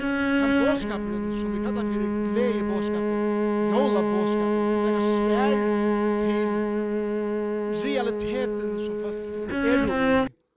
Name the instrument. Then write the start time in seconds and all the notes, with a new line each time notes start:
cello
0.00 C#4
0.80 G#3
9.51 C#4
9.88 C4